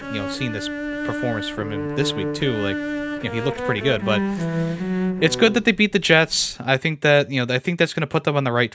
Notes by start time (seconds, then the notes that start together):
0.00 C#4
0.37 D4
1.60 D3
2.42 D4
3.21 A#3
3.56 B3
3.79 A3
4.01 G3
4.37 E3
4.79 F#3
5.19 B2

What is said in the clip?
you know, seeing this performance from him this week too, like you know, he looked pretty good, but it's good that they beat the Jets. I think that you know, I think that's going to put them on the right